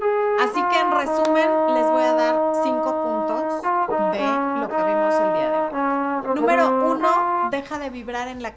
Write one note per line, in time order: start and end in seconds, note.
0.00 0.52 G#4
0.53 1.04 F4
1.04 3.63 D#4
3.63 3.89 F4
3.90 4.16 D#4
4.17 4.69 C#4
4.69 5.72 D#4
5.72 6.23 C#4
6.24 6.36 C4
6.39 6.47 A#3
6.47 6.99 C4
7.00 7.52 F4